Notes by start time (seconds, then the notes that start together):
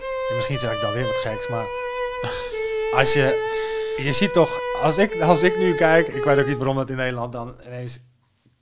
0.00 C5
0.52 D5
1.00 C5
1.28 B4
2.51 A4
4.06 B4
5.09 A4
6.11 G#4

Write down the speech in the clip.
en misschien zeg ik dan weer wat geks, maar als je, je ziet toch, als ik, als ik nu kijk, ik weet ook niet waarom dat in Nederland dan ineens